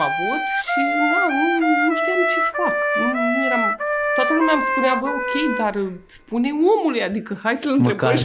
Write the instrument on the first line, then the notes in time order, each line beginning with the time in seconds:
trumpet
0.00 G5
0.66 F5
1.29 G5
1.61 F5
1.89 E5
2.53 D5
3.14 E5
3.79 D5
4.40 C5
5.05 B4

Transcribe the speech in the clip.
avut și na, nu, nu știam ce să fac. Nu, nu eram... Toată lumea îmi spunea, bă, ok, dar spune omului, adică hai să-l întrebăm Măcar și